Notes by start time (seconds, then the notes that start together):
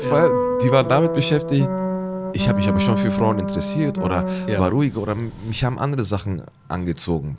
0.00 B3
0.79 E3
1.57 F#3
2.36 G3
3.94 F#3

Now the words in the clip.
Fall, die waren damit beschäftigt. Ich habe mich aber schon für Frauen interessiert oder Ja. war ruhiger oder mich haben andere Sachen angezogen.